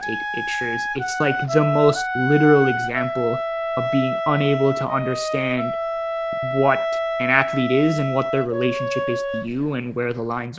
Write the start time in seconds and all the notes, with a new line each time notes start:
0.00 G#5
0.98 F#5
1.47 E5
1.94 F#5
2.93 E5
4.87 D#5
5.56 E5
8.49 C#5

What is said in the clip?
take pictures. It's like the most literal example of being unable to understand what an athlete is and what their relationship is to you and where the lines